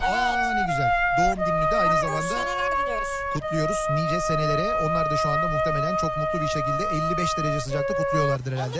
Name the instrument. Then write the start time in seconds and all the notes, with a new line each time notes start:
flute
0.00 F#5
0.67 F5
1.37 D#5
2.02 C#5
3.40 D#5
7.69 C#5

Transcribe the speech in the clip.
Aa ne güzel. Doğum gününü de aynı Mutlu zamanda seneler diliyoruz. kutluyoruz nice senelere. Onlar da şu anda muhtemelen çok mutlu bir şekilde 55 derece sıcakta kutluyorlardır herhalde.